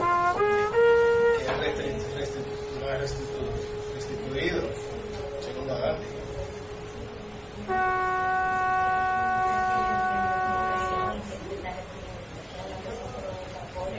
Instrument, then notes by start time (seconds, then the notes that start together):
trombone
0.00 F4
0.36 G#4
0.73 A#4
1.41 G#4
7.67 F#4